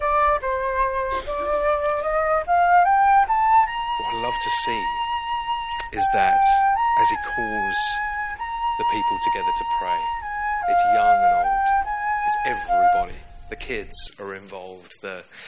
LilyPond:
\new Staff \with { instrumentName = "flute" } { \time 4/4 \tempo 4 = 147 d''4 c''2 d''4~ | d''4 dis''4 f''4 g''4 | a''4 ais''2.~ | ais''2~ ais''8 g''4.~ |
g''8 ais''4 gis''2~ gis''8~ | gis''8 ais''2.~ ais''8~ | ais''4 gis''4 f''2 | g''4 gis''2 f''4 | }